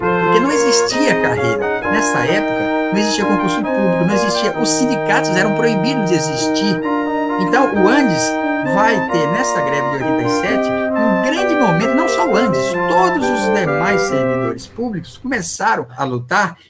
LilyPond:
<<
  \new Staff \with { instrumentName = "trumpet" } { \time 4/4 \tempo 4 = 132 c''4 cis''4 dis''4 f''8 fis''8 | gis''4 g''4. gis''4 g''8 | gis''4. g''2~ g''8~ | g''2. ais''4~ |
ais''8 gis''8 g''2 a''4 | ais''2 g''2 | a''4 g''4 e''4 f''8 e''8 | a''4 g''4 f''4 e''4 | }
  \new Staff \with { instrumentName = "horn" } { \time 4/4 a'4 ais'4 gis'2 | ais'1 | c''4 d''4 ais'2~ | ais'1~ |
ais'2. c''4 | d''2 ais'4 dis''4~ | dis''4 d''4 c''2~ | c''4 b'8 c''8 d''8 b'8 c''4 | }
  \new Staff \with { instrumentName = "trombone" } { \time 4/4 f'2 dis'4 cis'8 dis'8 | f'4 dis'2 f'4 | dis'4 f'4 dis'2~ | dis'2. f'8 dis'8 |
f'4 dis'2. | f'2 dis'8 f'8 g'4 | c'4 g'2 c'4 | f'8 e'8 d'4 g'2 | }
  \new Staff \with { instrumentName = "tuba" } { \time 4/4 f4 ais4 c'4 cis'4 | d'4 dis'2 d'4 | c'4 ais4 dis2~ | dis2 dis'4 d'4~ |
d'4 dis'4. d'8 c'4 | ais2 dis'8 d'8 c'4~ | c'4 b4 c'8 ais8 a8 g8 | f4 g8 a8 b8 g8 c'4 | }
>>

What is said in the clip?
porque não existia carreira. Nessa época, não existia concurso público, não existia. Os sindicatos eram proibidos de existir. Então, o Andes vai ter nessa greve de 87 um grande momento, não só o Andes, todos os demais servidores públicos começaram a lutar.